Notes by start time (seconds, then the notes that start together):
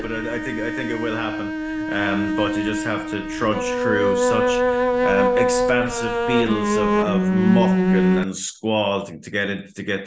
0.00 D#4
3.51 B3
5.87 A#3
6.48 G#3
7.05 F#3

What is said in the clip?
But I, I think I think it will happen. Um, but you just have to trudge through such um, expansive fields of, of muck and, and squall to, to get it to get